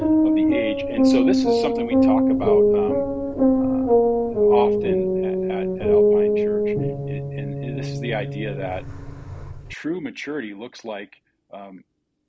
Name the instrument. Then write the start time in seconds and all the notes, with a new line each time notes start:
tuba
0.00 D#4
0.49 C#4
0.96 C4
1.44 A#3
1.90 C4
2.43 G#3
2.88 C#4
3.38 C4
3.87 A#3
4.34 G#3
4.84 F#3
5.82 G#3
6.76 C#3